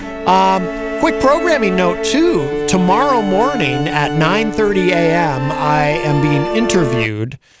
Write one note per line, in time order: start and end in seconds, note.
0.00 2.36 A3
0.00 2.35 C#4
0.00 5.89 A4
0.00 2.36 E5
2.36 4.72 D3
2.36 5.89 D4
2.36 4.71 F#5
4.72 5.30 D4
4.72 7.06 A5
5.30 5.88 C4
5.88 6.47 A#3
5.88 7.06 F4
5.88 7.06 D5
6.48 7.06 A3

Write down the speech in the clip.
Um, quick programming note too. Tomorrow morning at 9:30 a.m., I am being interviewed